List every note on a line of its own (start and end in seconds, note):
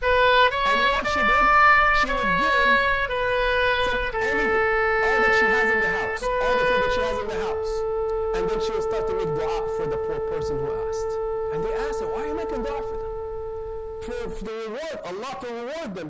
0.02 0.50 B4
0.50 1.02 C#5
1.03 2.07 D5
2.07 3.08 C#5
3.08 4.12 B4
4.12 6.19 A4
6.21 7.25 B4
7.25 14.47 A4